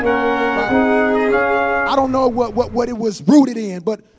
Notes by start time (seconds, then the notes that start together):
0.00 A#3 C#4 A#4 F#5
0.67 C4 D#4 G#4
1.14 D#5
1.28 C#4 F5